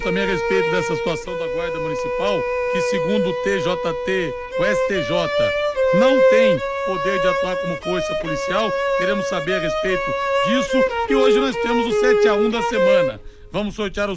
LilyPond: \new Staff \with { instrumentName = "violin" } { \time 4/4 \tempo 4 = 146 ais'2. b'4~ | b'1~ | b'2. c''4 | d''2 c''2 |
cis''2. dis''4 | cis''2. dis''4 | cis''2 c''8 ais'8 gis'4 | ais'4 gis'4. ais'8 c''4 | }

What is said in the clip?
também a respeito dessa situação da Guarda Municipal, que segundo o TJT, o STJ, não tem poder de atuar como força policial. Queremos saber a respeito disso. E hoje nós temos o 7 a 1 da semana. Vamos sortear o